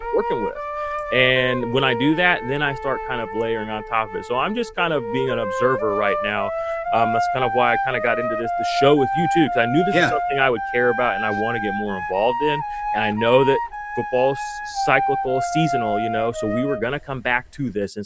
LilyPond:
\new Staff \with { instrumentName = "flute" } { \time 4/4 \tempo 4 = 114 ais'4 d''4. c''8 ais'4 | a'1~ | a'4 ais'4 c''4 d''4 | e''4 f''4 g''4 dis''4 |
f''4 g''4 f''2 | g''2~ g''8 gis''8 ais''4 | gis''4 ais''4 gis''2 | g''4 f''2 dis''4 | }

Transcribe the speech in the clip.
working with. And when I do that, then I start kind of layering on top of it. So I'm just kind of being an observer right now. Um, that's kind of why I kind of got into this the show with you too, because I knew this yeah. is something I would care about and I want to get more involved in. And I know that football cyclical seasonal you know so we were going to come back to this and